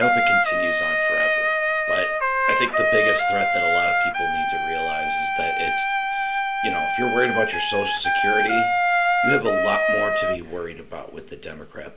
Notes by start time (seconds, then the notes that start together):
0.00 F5
0.45 D#5
2.20 C5
2.72 D#5
3.18 F5
4.13 G5
7.51 G#5
8.04 G5
8.48 F5
9.45 D#5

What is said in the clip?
hope it continues on forever. But I think the biggest threat that a lot of people need to realize is that it's you know, if you're worried about your social security, you have a lot more to be worried about with the Democrat